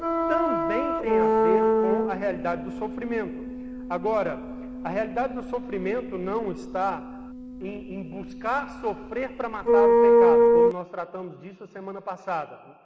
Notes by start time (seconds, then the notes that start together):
0.00 E4
1.04 A3
2.10 B3
9.65 A#3